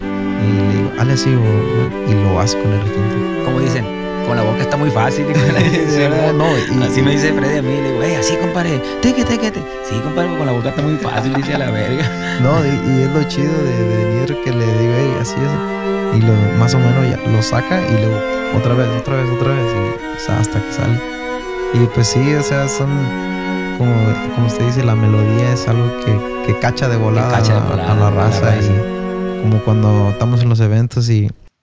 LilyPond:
<<
  \new Staff \with { instrumentName = "violin" } { \time 4/4 \tempo 4 = 63 g'4. a'8 b'4 cis''4 | d''4 b'4 a'4 g'4 | c''4 d''4 e''2 | f''2 c''4 d''4 |
e''4 f''4 g''4 f''8 dis''8 | cis''4 fis''2 f''4 | fis''4 f''8 dis''8 cis''4 dis''8 cis''8 | b'4 cis''2 dis''4 | }
  \new Staff \with { instrumentName = "violin" } { \time 4/4 d'4 e'8 fis'8 g'2 | a'4. g'4 fis'8 d'4 | a'4 g'2. | a'2. ais'4~ |
ais'4 a'4 c''2 | ais'2 b'2 | ais'4 gis'4. fis'4.~ | fis'4 gis'4 fis'2 | }
  \new Staff \with { instrumentName = "viola" } { \time 4/4 b4 c'4 d'4 e'4 | d'2. b4 | e'4 d'4 c'2~ | c'2 f'2 |
g'4 c'4 dis'4 c'4 | f'4 dis'4. fis'8 gis'4 | cis'4 b4 cis'4 b4~ | b2 ais4 fis4 | }
  \new Staff \with { instrumentName = "cello" } { \time 4/4 g,4 g2 fis8 e8 | fis4 g4 d4 g4 | a4 b4 c'4 c4 | f2. ais8 a8 |
g4 f4 c'4 a4 | ais4 dis'8 cis'8 b8 ais8 gis4 | fis4 gis4 ais4 b4 | dis4 e4 fis4 b,4 | }
>>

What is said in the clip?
Y le digo, hale así o, y lo hace con el requinto. Como dicen, con la boca está muy fácil. y la- ¿verdad? no, y- Así y- me dice Freddy a mí. Le digo, hey, así, compadre. Teque, teque, te. Sí, compadre, con la boca está muy fácil, dice a la verga. No, y, y es lo chido de, de Nitro que le digo, hey, así, así. Y lo, más o menos ya lo saca y luego otra vez, otra vez, otra vez. Y o sea, hasta que sale. Y pues sí, o sea, son como, como usted dice, la melodía es algo que, que cacha de volada, cacha de a- volada a, la a la raza. raza. Y como cuando estamos en los eventos y,